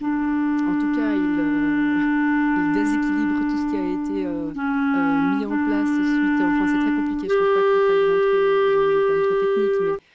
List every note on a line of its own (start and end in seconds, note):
0.00 4.55 D4
4.55 5.45 C#4
5.46 7.26 D4
7.26 9.98 G4